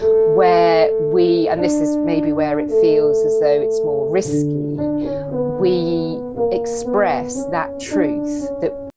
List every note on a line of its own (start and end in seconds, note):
0.00 1.55 A3
1.57 2.68 D4
2.68 4.23 A3
4.25 4.77 D3
4.77 5.03 D4
5.05 5.30 C#4
5.31 6.35 B3
6.36 6.85 A#3
6.85 7.34 B3
7.34 7.86 C#4
7.90 8.39 D4
8.39 8.90 C#4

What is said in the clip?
where we and this is maybe where it feels as though it's more risky we express that truth that